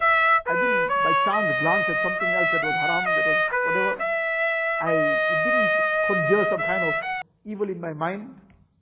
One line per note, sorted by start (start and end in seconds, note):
0.00 0.43 E5
0.45 0.89 B4
0.89 1.32 C#5
1.32 2.19 D#5
2.19 2.62 E5
2.62 3.05 F#5
3.05 3.49 D#5
3.51 3.95 B4
3.99 4.85 E5
4.85 6.58 D#5
6.58 7.01 E5
7.02 7.22 F#5